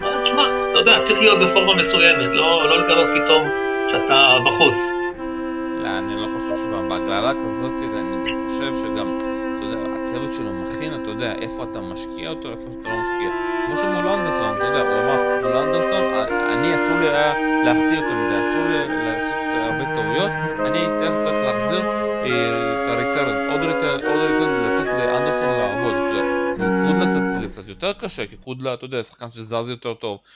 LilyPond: <<
  \new Staff \with { instrumentName = "trumpet" } { \time 4/4 \tempo 4 = 70 g''4 e''2 f''4 | g''4 a''4 g''2~ | g''1~ | g''2. a''4~ |
a''4 g''4 dis''4 f''4 | g''4 gis''4 g''2 | dis''2 f''2 | fis''4 gis''2 fis''4 | }
  \new Staff \with { instrumentName = "saxophone" } { \time 4/4 d''4 c''4 e''4 d''4 | c''1~ | c''1~ | c''1 |
d''2 c''4 ais'4~ | ais'1 | c''2 cis''4. b'8 | ais'4 dis''4 cis''8 b'8 ais'4 | }
  \new Staff \with { instrumentName = "clarinet" } { \time 4/4 g'4. a'8 ais'4 a'4 | g'4 f'4 e'2~ | e'1~ | e'2. f'4~ |
f'4 g'2 f'4 | dis'4 f'4 dis'2~ | dis'4 gis'2. | fis'2 f'4 cis'4 | }
  \new Staff \with { instrumentName = "cello" } { \time 4/4 b4 c'4 cis'4 d'4 | e'4 f'4 c'2~ | c'1~ | c'2. f'8 e'8 |
d'8 c'8 b4 c'4 d'4 | dis'4 d'4 dis'4 dis4 | gis2 cis'2 | dis'8 cis'8 b4 cis'4 fis4 | }
>>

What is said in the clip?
תשמע, אתה יודע, צריך להיות בפורמה מסוימת, לא, לא לגלות פתאום שאתה בחוץ. לא, אני לא חושב שוב, בהגרלה כזאת, אני גם חושב שגם, אתה יודע, הצוות שלו מכין, אתה יודע, איפה אתה משקיע אותו, איפה אתה לא משקיע. כמו שמול אנדרסון, אתה יודע, הוא אמר, מול אנדרסון, אני אסור לי היה להחטיא יותר מדי, אסור לי לעשות הרבה טעויות, אני הייתי צריך להחזיר את ה return, עוד return, עוד return, לתת לאנדרסון לעבוד, אתה יודע. מול קודלה קצת, זה קצת יותר קשה, כי קודלה, אתה יודע, שחקן שזז יותר טוב,